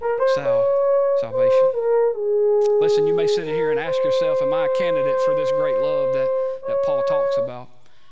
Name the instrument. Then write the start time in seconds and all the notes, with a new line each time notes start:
horn
0.01 A#4
0.19 C5
0.42 C#5
1.30 C5
1.73 A#4
2.14 G#4
3.42 A#4
3.84 C5
6.62 C#5